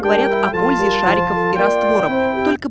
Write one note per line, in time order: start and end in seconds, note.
0.00 0.52 G3
0.00 0.27 D4
0.00 0.50 A#4
0.00 0.53 G5
0.30 0.55 E4
0.50 0.77 F3
0.50 2.05 F4
0.50 0.76 A4
0.50 1.55 A5
0.77 1.03 G3
0.77 1.02 A#4
1.02 1.56 F3
1.02 1.28 C5
1.32 1.58 A4
1.55 2.07 A#3
1.55 2.10 D5
1.55 2.56 G5
2.05 2.56 C4
2.05 2.56 E4
2.05 2.33 C5
2.33 2.56 G4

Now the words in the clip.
говорят о пользе шариков и растворов, только